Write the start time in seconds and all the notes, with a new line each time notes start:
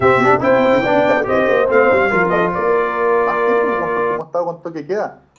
0.00 C3 C4 G4 E5
0.23 D4
0.40 C4 E4 C5 G5
0.83 B3 D4 D5
1.23 C4 G4 C5 D#5
1.48 A#3
1.67 A3 C4 F5
1.91 G3
2.09 F3 F4 A#4
2.29 A4 D#5
2.53 A#3 A#4 D5